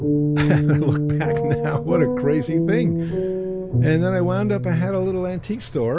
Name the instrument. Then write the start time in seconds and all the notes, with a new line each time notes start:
tuba
0.00 D3
1.23 A#3
1.87 B3
2.47 E3
3.10 F#3
3.72 B2